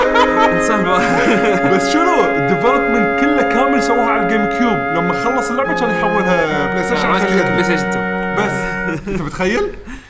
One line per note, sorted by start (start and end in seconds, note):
0.00 0.86 C4
0.00 0.83 D#4
0.00 6.49 G#4
0.00 0.84 D#5
0.83 8.96 C#4
0.83 5.63 F5
0.90 2.51 C#4
2.51 5.64 C#3
5.63 6.48 F3
5.63 6.47 G#5
6.47 8.99 F#3
6.47 8.99 A#4
6.47 8.97 F#5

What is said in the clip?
إنسان واحد بس شنو؟ ال development كله كامل سووها على ال GameCube لما خلص اللعبة كان يحولها PlayStation عشان Play اليد. ستيشن 2 بس. أنت متخيل؟